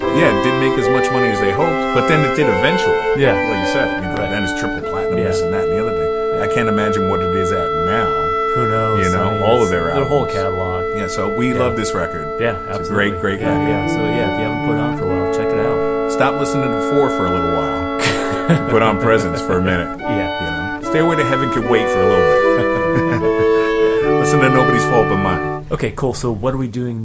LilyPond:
<<
  \new Staff \with { instrumentName = "oboe" } { \time 4/4 \tempo 4 = 75 c''4 d''4 e''4 fis''4 | g''4 fis''4 e''2~ | e''1~ | e''1~ |
e''8. fis''2 e''4~ e''16~ | e''1~ | e''4 fis''4 e''4 d''4~ | d''4 cis''4 d''2 | }
  \new Staff \with { instrumentName = "violin" } { \time 4/4 g'2 c''2 | b'4 a'2.~ | a'1~ | a'1~ |
a'1~ | a'1~ | a'2. b'4~ | b'4 a'2. | }
  \new Staff \with { instrumentName = "saxophone" } { \time 4/4 e'4 g'2 a'4 | d'2 cis'2~ | cis'1~ | cis'1~ |
cis'8. d'2 cis'4~ cis'16~ | cis'1~ | cis'4 d'4 e'4 fis'4 | e'2 fis'2 | }
  \new Staff \with { instrumentName = "tuba" } { \time 4/4 c'4 b4 c'4 b8 a8 | b8 cis'8 d'4 a2~ | a1~ | a1~ |
a8. d8 e8 fis8 d8 a4~ a16~ | a1~ | a4 d'4 cis'4 b8 a8 | g8 e8 a4 d2 | }
>>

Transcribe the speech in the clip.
yeah, it didn't make as much money as they hoped, but then it did eventually. Yeah. Like you said, you know, Right. then it's triple platinum, Yeah. this and that and the other thing. I can't imagine what it is at now. Who knows? You know, I mean, all of their their whole catalog. Yeah, so we love this record. Yeah, It's absolutely. a great, great record. Yeah, so yeah, if you haven't put it on for a while, check it out. Stop listening to Four for a little while. Put on Presence for a minute. Yeah. You know, Stairway to Heaven can wait for a little bit. Yeah. Listen to Nobody's Fault But Mine. Okay, cool. So what are we doing?